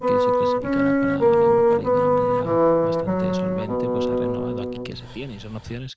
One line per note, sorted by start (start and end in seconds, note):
0.00 0.61 B3
0.61 1.19 C#4
1.19 1.80 A#3
1.83 2.43 B3
2.43 3.04 E3
3.05 3.65 F#3
3.65 4.87 B2